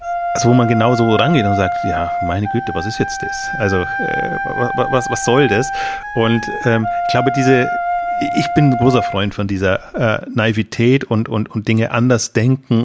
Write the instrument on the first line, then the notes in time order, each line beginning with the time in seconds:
flute
0.00 F5
2.43 G5
6.00 G#5
6.81 F5